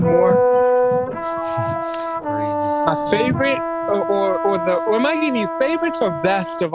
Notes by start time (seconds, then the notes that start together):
0.00 B3
1.12 E4
2.22 D4
3.32 E4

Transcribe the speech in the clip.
more. Or you just My favorite, or or, or the, or am I giving you favorites or best of